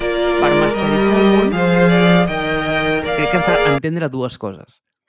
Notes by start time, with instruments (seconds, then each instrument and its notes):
0.00 cello A#3, viola F4, violin A#4 D5
0.38 cello G#3
0.74 cello G3, viola G4, violin D#5
1.51 cello F3, viola G#4, violin C5 F5
1.88 violin D5
2.26 cello D#3, viola A#4, violin D#5 G5
3.04 cello A#3, violin D5 F5
3.42 viola G#4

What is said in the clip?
Per masteritzar el món crec que has d'entendre dues coses.